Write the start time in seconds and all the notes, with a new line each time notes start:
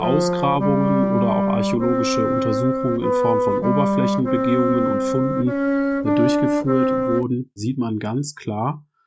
0.00 F3
0.59 G3
1.78 C4
3.01 B3
3.61 G3
4.23 C4
5.45 C#4
6.04 D4
6.65 C4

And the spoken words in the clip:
Ausgrabungen oder auch archäologische Untersuchungen in Form von Oberflächenbegehungen und Funden äh, durchgeführt wurden, sieht man ganz klar,